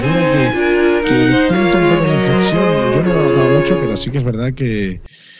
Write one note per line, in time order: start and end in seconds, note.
0.00 0.50 C4
0.00 0.53 D#4
0.00 0.53 C5
0.00 1.02 G#5
0.53 1.02 D4
0.53 1.02 F4
0.53 1.30 A#4
1.02 1.52 D#4
1.02 1.49 F#5
1.30 1.53 C5
1.49 2.28 C#5
1.49 1.99 F5
1.55 1.78 A#3
1.55 2.02 F4
1.78 2.02 G#3
2.02 2.52 F#3
2.02 2.52 A#4
2.02 3.05 D#5
2.31 2.39 C5
2.39 2.51 A#4
2.52 3.02 G#3
2.52 2.77 G#4
2.52 3.03 C5
2.80 3.03 F#4
3.03 4.06 C#3
3.03 4.03 F4
3.03 4.03 G#4
3.03 4.05 C#5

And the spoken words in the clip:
Yo creo que, que el punto un poco de inflexión, yo no lo he notado mucho, pero sí que es verdad que,